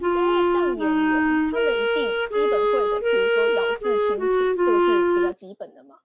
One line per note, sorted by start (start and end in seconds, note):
0.00 0.76 F4
0.76 1.52 D#4
1.52 2.28 A#4
2.30 3.01 G#4
3.01 3.77 A#4
3.81 4.17 G#4
4.17 4.55 F#4
4.55 5.31 F4